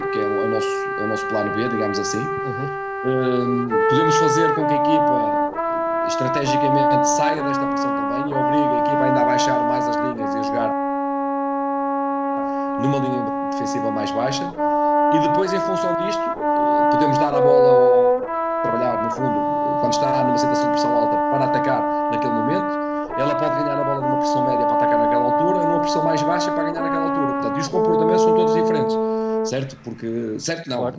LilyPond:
\new Staff \with { instrumentName = "trombone" } { \time 4/4 \tempo 4 = 65 g'1 | a'4 d'4 e'4 d'4 | cis'4 d'2 cis'4~ | cis'2.~ cis'8. d'16~ |
d'8. e'4 d'4 b4 e'16~ | e'8. d'2.~ d'16~ | d'4 e'4 d'2~ | d'4 cis'4 a2 | }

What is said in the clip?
porque é o, é nosso, é o nosso plano B, digamos assim. Uhum. Um, podemos fazer com que a equipa eh, estrategicamente saia desta pressão também e obriga a equipa ainda a baixar mais as linhas e a jogar numa linha defensiva mais baixa. E depois, em função disto, eh, podemos dar a bola ao trabalhar, no fundo, quando está numa situação de pressão alta, para atacar naquele momento ela pode ganhar a bola numa pressão média para atacar naquela altura, numa pressão mais baixa para ganhar naquela altura. Portanto, e os comportamentos são todos diferentes, certo? Porque, certo não, claro.